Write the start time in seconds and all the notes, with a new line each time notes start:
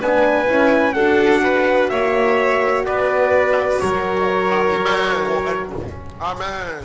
0.00 B3 D4 B4 G#5
0.45 C#4 E4
0.92 D4 F#4 A4 F#5
1.42 B4
1.88 A#3 C#5 E5
2.85 B3 B4 D5
3.79 F#3 A#4 C#5